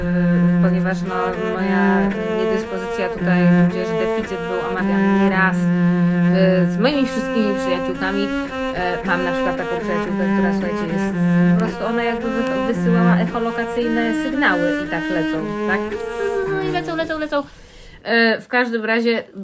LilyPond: \new Staff \with { instrumentName = "cello" } { \time 4/4 \tempo 4 = 113 f2 ais8 a8 g4 | a4 ais4 f4 a4 | ais4 g4 f2~ | f4 c'2 cis'4 |
c'8 ais8 c'4 ais8 gis8 g4 | gis8 g8 f4 ais4 c'4 | f4 ais4 dis'4 d'4 | dis'4 gis4 ais4 dis4 | }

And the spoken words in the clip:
yy, ponieważ no, moja y, niedyspozycja tutaj, tudzież deficyt był omawiany nieraz w, z moimi wszystkimi przyjaciółkami. E, mam na przykład taką przyjaciółkę, która słuchajcie, jest po prostu ona jakby wy, wysyłała echolokacyjne sygnały i tak lecą, tak? I lecą, lecą, lecą. W każdym razie